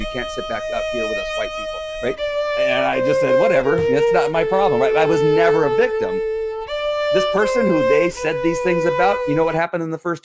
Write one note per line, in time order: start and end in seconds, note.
0.00 2.16 D#5
2.18 2.90 D5
2.92 3.63 C5
3.63 4.32 A#4
4.32 6.67 A4
6.67 7.39 D5
7.39 8.11 C5
8.15 9.58 B4